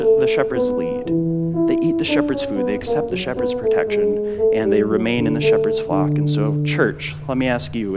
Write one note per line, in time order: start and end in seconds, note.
0.00 0.51 A3
0.53 1.04 B3
1.05 1.54 E3
1.54 2.05 E4
2.08 2.31 D4
2.31 2.55 C#4
2.55 2.81 B3
2.86 3.09 A#3
3.09 3.35 F#3
3.36 3.62 B3
3.62 3.86 A3
3.86 4.37 G#3
4.38 4.62 A3
4.62 4.88 G3
4.89 5.14 F#3
5.17 5.41 D3
5.41 5.88 A3
5.88 6.91 D3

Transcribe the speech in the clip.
the shepherd's lead. They eat the shepherd's food, they accept the shepherd's protection, and they remain in the shepherd's flock. And so, church, let me ask you